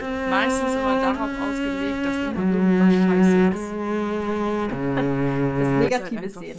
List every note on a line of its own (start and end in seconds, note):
0.00 1.14 C4
1.14 2.32 C#4
2.36 3.52 F#3
3.52 4.70 G#3
4.71 5.88 C#3